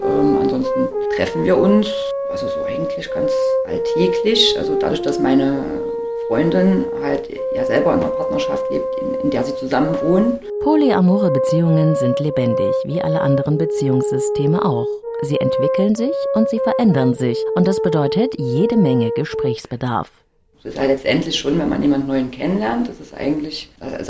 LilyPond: \new Staff \with { instrumentName = "horn" } { \time 4/4 \tempo 4 = 98 g'4 c''8 gis'8 ais'8 c''8 cis''4~ | cis''4 c''4 ais'4 gis'8 g'8 | f'4 ais'2. | c''1 |
cis''4 gis'4 c''4 cis''4 | c''4 cis''4 gis'2~ | gis'8 ais'8 c''4 cis''4 c''8 ais'8 | a'2 ais'4. a'8 | }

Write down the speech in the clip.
Ähm, ansonsten treffen wir uns, also so eigentlich ganz alltäglich. Also dadurch, dass meine Freundin halt ja selber in einer Partnerschaft lebt, in, in der sie zusammen wohnen. Polyamore Beziehungen sind lebendig, wie alle anderen Beziehungssysteme auch. Sie entwickeln sich und sie verändern sich. Und das bedeutet jede Menge Gesprächsbedarf. Es ist halt letztendlich schon, wenn man jemanden neuen kennenlernt, das ist eigentlich, das ist